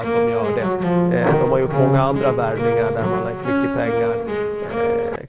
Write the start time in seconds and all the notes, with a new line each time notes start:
0.03 A#3
0.42 G#3
0.62 F#3
0.83 F3
1.29 D#3
1.71 C#3
2.14 G#3
2.57 A#3
3.02 F#3
3.43 C#4
3.84 A#3
4.27 G#3
4.70 A#3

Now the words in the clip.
att de gör det. Eh, de har gjort många andra värvningar där man lagt mycket pengar. Eh,